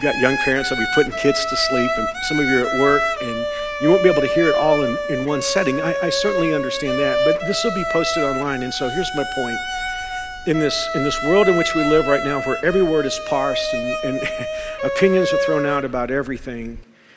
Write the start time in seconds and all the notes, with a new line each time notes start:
0.00 G#5
0.56 F#5
1.11 E5
2.13 F#5
2.63 E5
3.16 D5
5.28 C#5
6.84 D5
7.39 E5
8.46 F#5
10.53 E5
12.67 D#5
14.78 C#5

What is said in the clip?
got young parents that'll be putting kids to sleep, and some of you are at work, and you won't be able to hear it all in, in one setting. I, I certainly understand that, but this will be posted online. And so here's my point. In this, in this world in which we live right now, where every word is parsed and, and opinions are thrown out about everything,